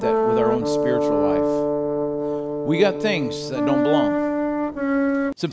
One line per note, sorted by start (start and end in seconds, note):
0.00 0.58 A3
0.58 3.53 D3
3.53 4.72 D4
4.75 5.32 C#4